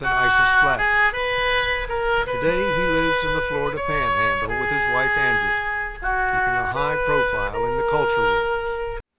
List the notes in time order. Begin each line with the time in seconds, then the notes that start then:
0.03 F#4
0.77 G#4
1.12 B4
1.88 A#4
2.26 B4
3.76 C#5
4.48 G#4
6.01 F#4
6.74 B4
7.53 A#4